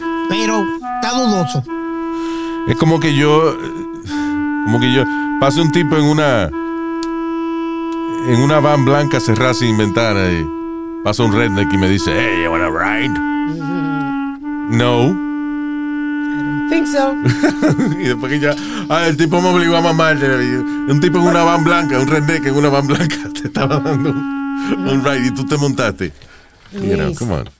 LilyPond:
\new Staff \with { instrumentName = "clarinet" } { \time 4/4 \tempo 4 = 74 e'4 b4 e'2~ | e'4 d'2. | e'1~ | e'4.~ e'16 d'4 e'4 d'16~ |
d'8. cis'4 d'2~ d'16~ | d'2.~ d'8. cis'16~ | cis'8. d'2.~ d'16~ | d'4 cis'2. | }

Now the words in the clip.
pero está dudoso. Es como que yo, como que yo, pase un tipo en una, en una van blanca cerrada sin ventana y pasa un redneck y me dice, hey, you wanna ride? No. I don't think so. y después que ya, ah, el tipo me obligó a mamar. eh, Un tipo en una van blanca, un redneck en una van blanca, te estaba dando un, un ride y tú te montaste. You know, Luis, come on.